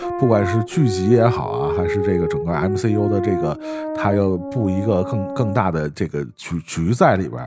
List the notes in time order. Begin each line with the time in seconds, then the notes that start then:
0.00 F4
0.71 F#4
1.41 G#4
2.49 F#4
2.82 F4
3.52 D#4
4.25 C#4